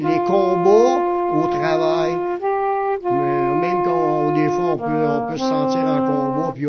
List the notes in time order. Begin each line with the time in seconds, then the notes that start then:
0.01 F4
2.38 G4
2.99 F4
4.76 A#3
5.35 C4